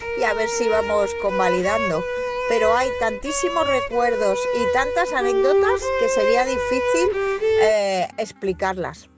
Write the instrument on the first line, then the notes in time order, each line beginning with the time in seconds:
violin
0.00 A#4
1.27 B4
1.63 C#5
1.92 B4
3.25 C#5
3.90 B4
5.18 G4
5.81 C5
6.45 B4
7.12 G4
7.40 A4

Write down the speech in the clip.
y a ver si vamos convalidando. Pero hay tantísimos recuerdos y tantas anécdotas que sería difícil eh, explicarlas.